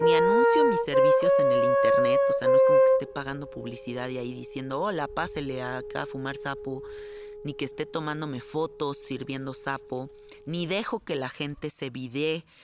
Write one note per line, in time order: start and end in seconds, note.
0.00 0.88 A#4
0.91 1.20 C5
1.20 2.42 C#5
2.42 3.03 C5
3.03 10.91 G#4